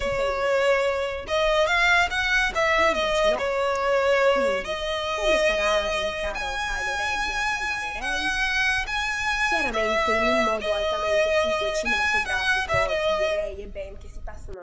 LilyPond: \new Staff \with { instrumentName = "violin" } { \time 4/4 \tempo 4 = 142 cis''2. dis''4 | f''4 fis''4 e''4 dis''4 | cis''2. dis''4~ | dis''2. gis''4~ |
gis''2. fis''4~ | fis''4 gis''2 e''4~ | e''4 dis''2. | gis''4 fis''4 e''8 dis''4. | }